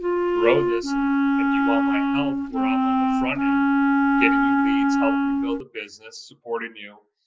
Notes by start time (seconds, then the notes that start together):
0.00 F4
0.82 C#4
2.50 C4
3.32 C#4